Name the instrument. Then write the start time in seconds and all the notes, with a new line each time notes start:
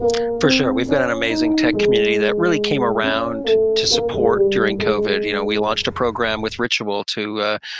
tuba
0.00 A#3
0.42 C4
0.88 C#4
1.28 D#4
1.73 G#3
3.03 C#4
3.44 A3
3.91 A#3
4.13 G#3
4.35 G3
4.79 G#3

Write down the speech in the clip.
For sure. We've got an amazing tech community that really came around to support during COVID. You know, we launched a program with Ritual to uh,